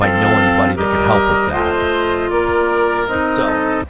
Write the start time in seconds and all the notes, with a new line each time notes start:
0.00 F3 C4 A4 F5
0.75 G3 G4 A#4 D#5
1.52 A3 F4 C5
2.30 A#3 A#4 D5
3.07 C4 D#4 D#5
3.46 A4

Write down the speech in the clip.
I know anybody that could help with that. So,